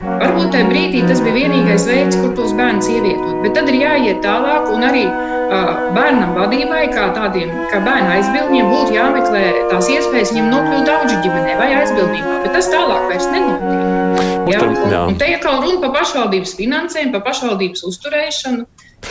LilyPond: <<
  \new Staff \with { instrumentName = "flute" } { \time 4/4 \tempo 4 = 128 fis'8 gis'8 ais'4 b'4 cis''8 b'8 | ais'4 b'2.~ | b'4 fis''2.~ | fis''1 |
gis''4 g''4 a''4 f''4 | d''2 g''2~ | g''4 gis''2 ais''4 | gis''4 fis''2 gis''4 | }
  \new Staff \with { instrumentName = "horn" } { \time 4/4 cis'4 fis'2 gis'4 | fis'1~ | fis'4 b'2.~ | b'1~ |
b'4 c''2. | ais'1 | c''2 cis''2~ | cis''8 b'8 ais'2 gis'4 | }
  \new Staff \with { instrumentName = "saxophone" } { \time 4/4 ais8 b8 cis'4 dis'4 cis'4~ | cis'4 dis'2.~ | dis'1~ | dis'1 |
e'2 f'2~ | f'2 dis'2~ | dis'2 f'4 fis'4 | f'4 cis'2 f'4 | }
  \new Staff \with { instrumentName = "cello" } { \time 4/4 fis2 f8 dis8 f4 | fis4 b,2.~ | b,4 b2.~ | b1 |
e'8 d'8 c'4 a2 | ais2 dis4 dis'8 d'8 | c'8 ais8 gis4 cis'8 c'8 ais8 b8 | cis'4 fis2 cis'8 c'8 | }
>>